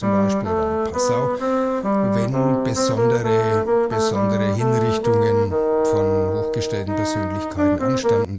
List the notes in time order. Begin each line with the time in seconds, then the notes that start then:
0.01 G3
0.44 A3
0.92 B3
1.39 C4
1.83 G3
2.31 C3
2.74 C4
2.96 A#3
3.22 A3
3.65 A#3
3.90 A3
4.12 G3
4.58 A3
5.02 A#3
5.49 D#3
6.86 D#4
7.56 D4
7.78 C4
8.03 A#3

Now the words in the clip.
zum Beispiel oder an Passau, wenn besondere, besondere Hinrichtungen von hochgestellten Persönlichkeiten anstanden.